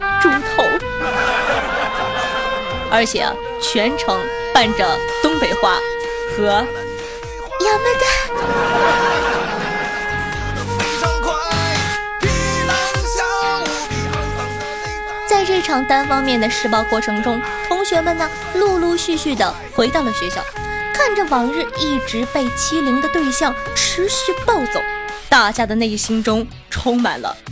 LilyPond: \new Staff \with { instrumentName = "oboe" } { \time 4/4 \tempo 4 = 76 g'8 a'8 b'4 c''2 | ais'1~ | ais'4. c''4 ais'4. | gis'4. ais'4 gis'4 c''8~ |
c''8 ais'4 gis'2~ gis'8~ | gis'1~ | gis'4 cis''4 gis'4 ais'8 c''8 | cis''2~ cis''8 c''8 gis'4 | }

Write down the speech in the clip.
猪头。而且全程伴着东北话和亚麻的。在这场单方面的施暴过程中，同学们呢陆陆续续的回到了学校，看着往日一直被欺凌的对象持续暴走，大家的内心中充满了